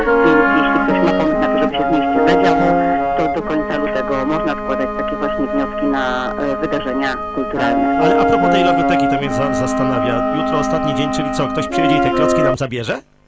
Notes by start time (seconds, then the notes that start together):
0.00 A#3 C#4 F4 C#5
0.45 G#3
0.86 F#3 A#4 D#5
1.29 G#3 C4 G#4
1.70 C#3 C#4 F5
2.13 D#3
2.57 F3
2.95 C#3
3.38 G#3 C4 D#5
7.52 C#3 C#4 F5
7.96 D#3
8.39 F3
8.77 C#3
9.20 G#3 C4 D#5
11.68 C#4 F4 F5
12.10 C4 D#5